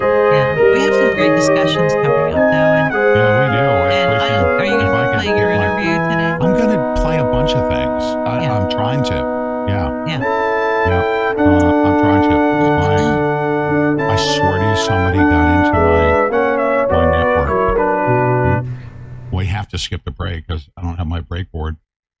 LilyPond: <<
  \new Staff \with { instrumentName = "trumpet" } { \time 4/4 \tempo 4 = 103 dis''1 | gis''4 fis''4 f''2 | fis''4 gis''2 fis''4~ | fis''1~ |
fis''4. a''4~ a''16 g''8. fis''8~ | fis''1 | a''4. g''8 fis''4 e''4 | fis''8 e''8 d''4 cis''8 b'4. | }
  \new Staff \with { instrumentName = "horn" } { \time 4/4 c''4 ais'8 c''8 cis''4 c''8 cis''8 | dis''4 c''4 cis''2~ | cis''4 b'2.~ | b'1~ |
b'4. a'2~ a'8~ | a'1~ | a'2. b'4 | cis''4. b'8 ais'4 fis'4 | }
  \new Staff \with { instrumentName = "trombone" } { \time 4/4 gis'4 ais'4 gis'8 g'8 gis'4 | dis'4 gis'2. | cis'4 dis'4 e'4 dis'4~ | dis'1~ |
dis'4. e'2 d'8~ | d'1 | e'8 d'8 e'4 d'2 | cis'4 fis'4 e'8 d'4. | }
  \new Staff \with { instrumentName = "tuba" } { \time 4/4 gis4 g4 dis4 gis8 ais8 | c'4 gis4 cis'4. b8 | ais4 gis4 e4 b4~ | b1~ |
b4. cis'2 d'8~ | d'4. d2 d'8 | cis'2 d'4 gis4 | ais4 b4 fis4 b,4 | }
>>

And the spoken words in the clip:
Yeah, we have some great discussions coming up though, and Yeah, we do. If and we can, are you going to I be can playing your my- interview today? I'm going to play a bunch of things. I, Yeah. I'm trying to. Yeah. Yeah. Yeah. Uh, I'm trying to. My, I swear to you, somebody got into my my network. Hmm? You have to skip the break because I don't have my break board.